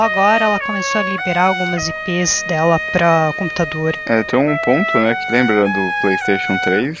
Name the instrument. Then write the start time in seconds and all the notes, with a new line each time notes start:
trumpet
0.01 D#5
0.60 C#5
1.17 F#5
1.77 D#5
4.46 E5
5.04 F#5
5.64 G#5
6.21 F#5